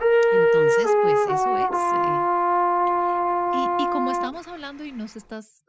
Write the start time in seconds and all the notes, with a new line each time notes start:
0.00 A#4
0.85 G#4
1.28 F#4
1.72 F4